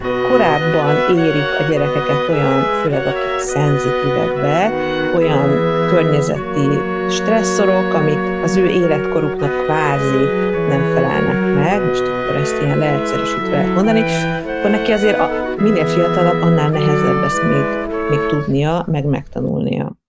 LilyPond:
<<
  \new Staff \with { instrumentName = "oboe" } { \time 4/4 \tempo 4 = 104 dis''4. e''8 fis''4 dis''4 | e''4 fis''8 e''8 dis''4. e''8 | fis''4 e''2 cis''4~ | cis''1~ |
cis''16 dis''2 cis''4.~ cis''16~ | cis''16 dis''4.~ dis''16 e''2 | g''4 fis''2 e''4~ | e''4 d''2 cis''4 | }
  \new Staff \with { instrumentName = "clarinet" } { \time 4/4 fis'4 b'4 cis''4 b'4~ | b'4 cis''4 b'2 | fis'4 gis'2 fis'4~ | fis'2.~ fis'16 ais'8.~ |
ais'16 b'2. ais'8.~ | ais'16 b'2. a'8. | b'4 c''4 b'8 a'16 fis'16 gis'4~ | gis'4 a'4 b'4 a'4 | }
  \new Staff \with { instrumentName = "horn" } { \time 4/4 b4 fis'2. | gis'4 fis'2. | b2. ais4~ | ais2.~ ais16 fis'8.~ |
fis'4~ fis'16 gis'2 fis'8.~ | fis'2 e'2~ | e'2 dis'4 b4~ | b4 fis'4 e'2 | }
  \new Staff \with { instrumentName = "cello" } { \time 4/4 b,4 b4 ais4 b4 | ais8 gis8 ais4 b2 | dis4 e2 fis4~ | fis1~ |
fis16 b8 ais8 gis8 fis8 e4 fis8.~ | fis16 b,4 a8. gis4~ gis16 fis8. | e4 a4 b4 e4~ | e4 fis4 gis4 a4 | }
>>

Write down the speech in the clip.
korábban érik a gyerekeket olyan, főleg akik szenzitívebbek, olyan környezeti stresszorok, amik az ő életkoruknak kvázi nem felelnek meg, most akkor ezt ilyen leegyszerűsítve lehet mondani, akkor neki azért a, minél fiatalabb, annál nehezebb ezt még, még tudnia, meg megtanulnia.